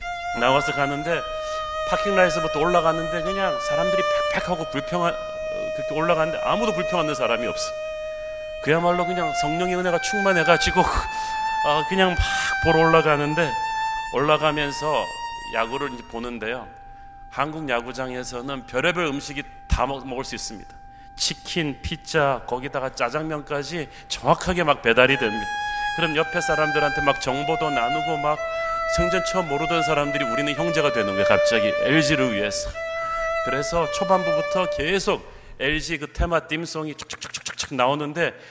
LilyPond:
\new Staff \with { instrumentName = "violin" } { \time 4/4 \tempo 4 = 55 f''4 dis''2 d''4 | dis''1 | f''4 g''4 a''4 g''4 | a''4 ais''2 g''4~ |
g''1~ | g''2. gis''4 | g''4 f''4 e''4 f''8 e''8 | d''2 e''4 d''4 | }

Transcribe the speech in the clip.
나와서 가는데 파킹라에서부터 올라가는데 그냥 사람들이 팩팩하고 불평한 그렇게 올라가는데 아무도 불평하는 사람이 없어. 그야말로 그냥 성령의 은혜가 충만해가지고 어, 그냥 막 보러 올라가는데 올라가면서 야구를 보는데요. 한국 야구장에서는 별의별 음식이 다 먹을 수 있습니다. 치킨, 피자, 거기다가 짜장면까지 정확하게 막 배달이 됩니다. 그럼 옆에 사람들한테 막 정보도 나누고 막 생전 처음 모르던 사람들이 우리는 형제가 되는 거예요. 갑자기 LG를 위해서. 그래서 초반부부터 계속 LG 그 테마 띵송이 촉촉촉촉촉 나오는데